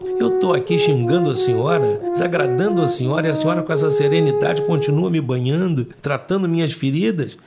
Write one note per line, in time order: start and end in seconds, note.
0.00 0.65 F#4
0.65 0.99 G#4
1.00 1.33 F4
1.33 1.65 F#4
1.65 1.99 G#4
2.01 2.33 F4
2.33 2.65 F#4
2.65 2.98 F4
3.01 3.68 D#4
3.68 5.03 G#4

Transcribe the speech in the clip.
Eu estou aqui xingando a senhora, desagradando a senhora, e a senhora, com essa serenidade, continua me banhando, tratando minhas feridas?